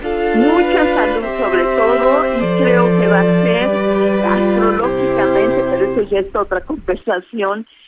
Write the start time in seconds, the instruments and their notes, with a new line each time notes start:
0.00 cello D4, viola F4, violin A4 F5
0.60 violin B4
1.20 cello C4, viola G4, violin C5 E5
2.37 cello F3, viola A4, violin D5
3.57 cello G3, violin B4
3.63 viola G4
4.23 viola F4
4.79 cello C3, viola E4, violin G4 C5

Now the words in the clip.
Mucha salud sobre todo y creo que va a ser astrológicamente, pero eso ya es otra conversación,